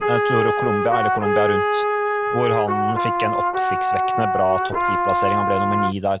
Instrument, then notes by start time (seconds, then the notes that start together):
trombone
0.01 G#4
0.91 F#4
1.21 G#4
2.67 F#4
2.96 F4
3.54 F#4
4.74 F4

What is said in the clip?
Toro tror Colombia, eller Colombia rundt. Hvor han fikk en oppsiktsvekkende bra topp ti-plassering. Han ble nummer ni der.